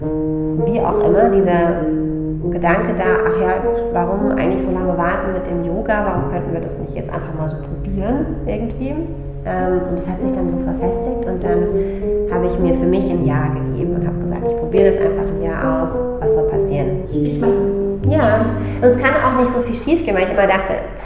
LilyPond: \new Staff \with { instrumentName = "tuba" } { \time 4/4 \tempo 4 = 100 dis4 ais8 gis8 g8 f8 dis4 | f4 a4 ais4 c'4 | cis'2~ cis'16 cis4.~ cis16~ | cis1 |
cis'4 c'4 ais4 gis8 g8 | gis8 ais8 c'4 c4 f4 | ais8 a8 g4 c'8 b8 a8 g8 | fis8 d8 g4 g,2 | }